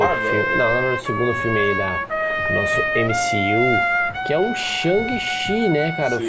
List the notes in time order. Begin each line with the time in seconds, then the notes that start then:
0.00 C5
1.04 C#5
2.09 D#5
3.08 F5
4.14 F#5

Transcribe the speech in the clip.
Marvel. filme. Não, na verdade, o segundo filme aí da, do nosso MCU, que é o Shang-Chi, né, cara? O Sim.